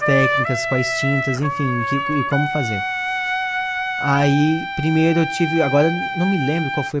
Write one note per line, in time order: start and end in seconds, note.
0.00 0.44 D5
0.44 1.36 E5
1.42 2.31 C#5
2.31 4.13 F#5
4.13 6.90 G5